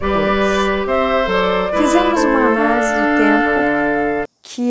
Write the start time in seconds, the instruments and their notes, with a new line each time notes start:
0.00 bassoon G3, clarinet G4, oboe B4, flute D5
0.85 bassoon C4, oboe C5, flute E5
1.25 bassoon F#3, clarinet A4, flute D5
1.72 bassoon G#3, clarinet E4, oboe B4
2.14 bassoon A3, oboe A4, flute C5
2.55 clarinet D4, bassoon D4, flute F5
3.43 bassoon D3